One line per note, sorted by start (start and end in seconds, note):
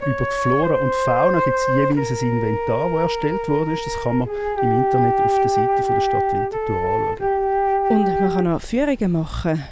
0.00 0.63 C#5
0.63 1.93 C5
1.95 4.24 A#4
4.25 4.56 G#4
4.56 6.51 G4
6.51 7.16 A4
7.19 8.49 G4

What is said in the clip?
über die Flora und Fauna gibt es jeweils ein Inventar, das erstellt wurde. Das kann man im Internet auf der Seite von der Stadt Winterthur anschauen. Und man kann auch Führungen machen